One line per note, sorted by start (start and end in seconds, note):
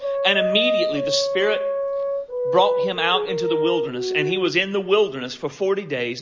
0.00 0.32 C#5
0.32 0.95 D#5
0.95 2.26 C#5
2.28 2.93 B4
2.94 3.11 A#4
3.11 3.26 G#4
3.26 3.90 A#4
3.90 4.56 F#4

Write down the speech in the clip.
And immediately the Spirit brought him out into the wilderness and he was in the wilderness for 40 days